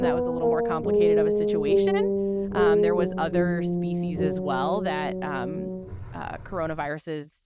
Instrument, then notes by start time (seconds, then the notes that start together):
tuba
0.00 B3
0.41 A#3
0.83 G#3
1.66 G3
2.54 G#3
2.95 F#3
3.32 F3
4.17 F#3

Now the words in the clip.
That was a little more complicated of a situation. Um, there was other species as well that um, uh, coronaviruses